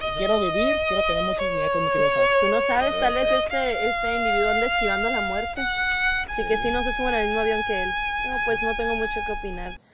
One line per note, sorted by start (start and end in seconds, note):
0.00 1.38 D#5
1.38 2.78 C#5
2.79 3.49 D#5
3.49 5.56 F5
5.56 6.25 F#5
6.28 9.77 G#5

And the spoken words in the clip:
Quiero vivir, quiero tener muchos nietos, me quiero usar. Tú no sabes, tal vez este, este individuo anda esquivando la muerte. Así que Sí. sí no se suben al mismo avión que él. Yo pues no tengo mucho que opinar.